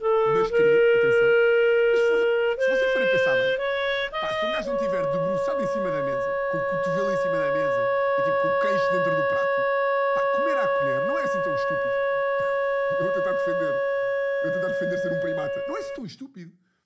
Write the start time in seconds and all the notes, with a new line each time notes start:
0.00 A4
0.50 A#4
2.57 C5
3.58 C#5
4.11 D#5
4.64 C#5